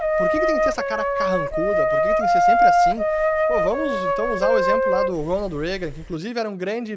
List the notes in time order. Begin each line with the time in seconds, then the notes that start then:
0.00 D#5
0.76 C#5
1.50 D#5
2.20 F5
2.96 D#5
3.71 C#5
4.40 C5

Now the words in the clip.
Por que, que tem que ter essa cara carrancuda? Por que, que tem que ser sempre assim? Pô, vamos então usar o exemplo lá do Ronald Reagan, que inclusive era um grande